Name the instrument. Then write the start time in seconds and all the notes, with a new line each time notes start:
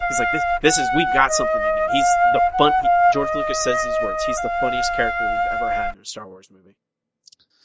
flute
0.00 F5
0.63 F#5
1.26 D#5
1.87 F5
2.51 F#5
2.82 F5
3.13 D#5
4.36 F5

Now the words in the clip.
He's like this. This is we've got something in him. He's the fun. He, George Lucas says these words. He's the funniest character we've ever had in a Star Wars movie.